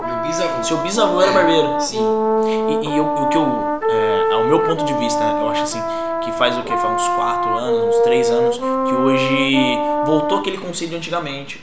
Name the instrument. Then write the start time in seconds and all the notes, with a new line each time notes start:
trombone
0.00 E4
0.95 D4
1.90 A3
2.87 D4
3.81 A4
4.75 D4
5.70 E4
6.68 F4
7.62 A#3
8.57 C4
9.51 D4